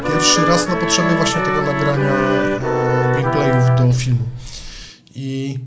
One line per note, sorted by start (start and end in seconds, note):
0.00 0.65 B3
0.00 0.67 D4
0.00 0.34 F#4
0.00 0.64 D5
0.34 0.67 G#4
0.64 0.99 A3
0.64 1.31 E4
0.64 1.95 A4
0.64 1.29 C#5
0.99 1.31 G3
1.31 1.97 F#3
1.31 1.62 F#4
1.31 1.63 D5
1.62 1.94 E4
1.62 1.95 C#5
1.95 2.60 G3
1.95 2.61 D4
1.95 2.60 G4
1.95 2.60 B4
2.60 3.24 D#3
2.60 3.90 B3
2.60 3.24 F#4
2.60 3.21 A4
3.21 3.90 E3
3.21 3.89 E4
3.21 3.86 G4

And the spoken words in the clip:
Pierwszy raz na potrzeby właśnie tego nagrania e, gameplayów do filmu. I